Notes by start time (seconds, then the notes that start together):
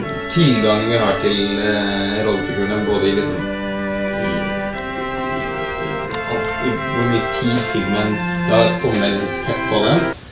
0.00 A3 C#4 A4 E5
1.34 D4 F#5
2.69 D3
3.37 G3 B4 D5
4.06 G4
4.72 C4 C5 E5
5.42 A#3
6.09 A3 A4 F5
6.75 C4 G4 E5
7.12 A#3
7.43 A3 F4 F5
7.77 G3
8.11 F3 A5
8.78 C4 G5
9.15 G4
9.45 C3 E4 C5
9.81 A#4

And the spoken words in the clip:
tilgangen vi har til eh, rollefigurene, både i liksom i, i, i, hvor mye tid filmen lar oss komme tett på dem,